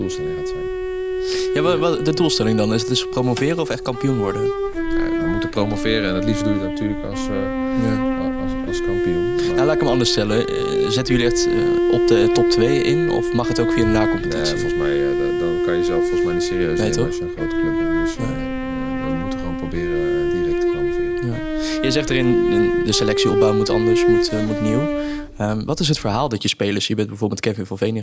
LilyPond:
\new Staff \with { instrumentName = "viola" } { \time 4/4 \tempo 4 = 76 fis'1~ | fis'4 g'4 e'4 d'4~ | d'4 c'2 f'4~ | f'4 g'4 f'2~ |
f'4 e'4 f'2~ | f'2 e'4 c'4~ | c'4 f'2 dis'4 | f'4 g'4 f'8. dis'16 d'4 | }